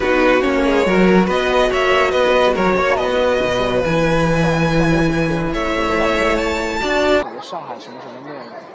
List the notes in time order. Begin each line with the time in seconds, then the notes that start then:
0.00 B3 D#4 F#4 B4
0.41 A#3 C#4 C#5
0.66 G#4
0.85 F#3 F#4 A#4
1.26 B3 B4 D#5
1.70 A#3 C#5 E5
2.11 B3 B4 D#5
2.53 F#3 A#4 C#5
2.77 A#3 C#5
2.96 B3 B4 D#5
3.41 B2
3.82 E3 E4 G#5
5.52 A3 C#5 E5
6.37 A5
6.80 D4 F#4 D5